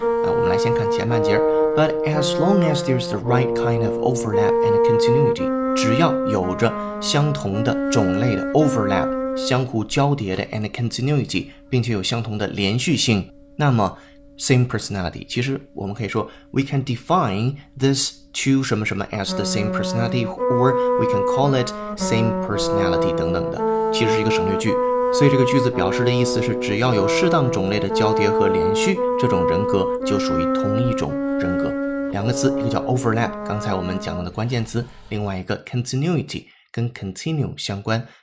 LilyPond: \new Staff \with { instrumentName = "bassoon" } { \time 4/4 \tempo 4 = 56 ais4 dis4 f4 ais,4 | ais4 c'4 gis4 cis'4 | c'4 cis'2.~ | cis'1~ |
cis'2 fis4 b4 | gis8 fis8 e4 a4 b4 | b,4 e4 a4 b4 | c'4 cis'4 cis4 gis4 | }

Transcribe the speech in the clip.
啊。我们来先看前半截，But as long as there's the right kind of overlap and continuity，只要有着相同的种类的 overlap，相互交叠的 and continuity，并且有相同的连续性，那么 same personality，其实我们可以说，we can define this two 什么什么 as the same personality，or we can call it same personality 等等的，其实是一个省略句。所以这个句子表示的意思是，只要有适当种类的交叠和连续，这种人格就属于同一种人格。两个词，一个叫 overlap，刚才我们讲到的关键词；另外一个 continuity，跟 continue 相关，